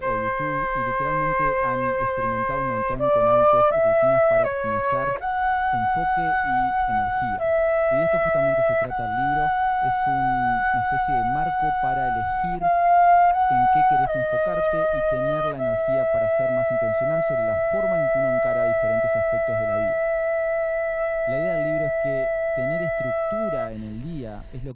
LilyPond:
\new Staff \with { instrumentName = "flute" } { \time 4/4 \tempo 4 = 81 c''1 | d''4 e''4 cis''4 fis''4~ | fis''2 e''2 | fis''1~ |
fis''4 f''4 fis''4 dis''4~ | dis''4 e''2.~ | e''1~ | e''1 | }